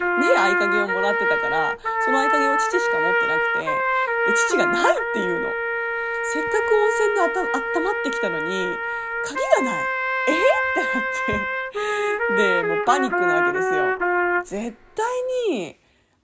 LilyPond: \new Staff \with { instrumentName = "trumpet" } { \time 4/4 \tempo 4 = 133 f'2 ais'2 | a'2 ais'2 | c''4 ais'4 f'4 ais'4~ | ais'1~ |
ais'1~ | ais'8. c''2.~ c''16~ | c''2 gis'4 ais'4 | gis'8 fis'8 f'4 fis'4 f'4 | }